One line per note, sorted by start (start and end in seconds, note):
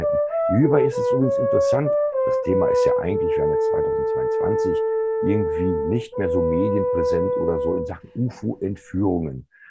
0.00 0.29 D5
0.29 0.60 E5
0.61 0.92 A4
0.92 1.20 B4
1.20 1.81 C#5
1.83 2.12 D5
2.12 2.43 C5
2.43 3.04 B4
3.04 6.10 A4
6.12 7.95 B4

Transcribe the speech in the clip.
hätten. Hierbei ist es übrigens interessant, das Thema ist ja eigentlich, wir haben jetzt 2022, irgendwie nicht mehr so medienpräsent oder so in Sachen UFO-Entführungen.